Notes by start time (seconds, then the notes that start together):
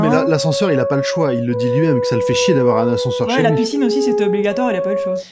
0.00 C#5
1.48 B4
3.34 A4
3.70 G#4
4.47 C#5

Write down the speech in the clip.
Oui, mais la- l'ascenseur, il a pas le choix. Il le dit lui-même que ça le fait chier d'avoir un ascenseur Ouais, chez la lui. piscine aussi, c'était obligatoire, il a pas eu le choix.